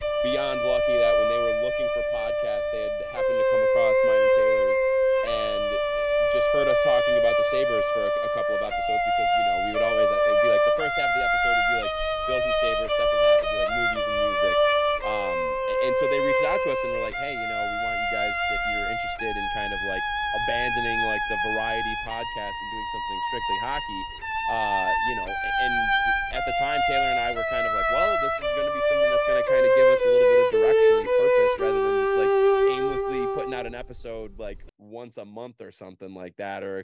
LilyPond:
\new Staff \with { instrumentName = "violin" } { \time 4/4 \tempo 4 = 57 d''2. c''4~ | c''4 d''2.~ | d''16 f''4 d''4 f''4 dis''8.~ | dis''16 d''8 dis''16 f''16 d''4 c''4.~ c''16~ |
c''16 f''2 gis''4.~ gis''16~ | gis''4 ais''2 a''4 | g''4 f''4 e''4 d''4 | c''8 b'8 a'8 b'8 g'2 | }